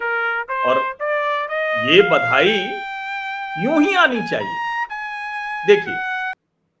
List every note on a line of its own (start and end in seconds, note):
0.00 0.47 A#4
0.48 0.97 C5
0.99 1.48 D5
1.48 1.97 D#5
1.98 2.45 F5
2.45 4.13 G5
4.13 4.38 G#5
4.39 4.88 A#5
4.89 5.86 G#5
5.86 6.33 F#5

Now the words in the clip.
और ये बधाई यूँ ही आनी चाहिए। देखिए,